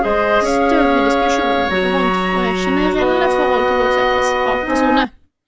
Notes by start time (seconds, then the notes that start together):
0.00 G#3 G#4 C5 D#5
0.41 C#4 C#5 F5
1.69 F#3 F#4 A#5
2.96 B3 D#5 F#5
4.62 C4 D#4 G#5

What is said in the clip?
større diskusjonen rundt eh, generelle forhold til voice actors har forsvunnet.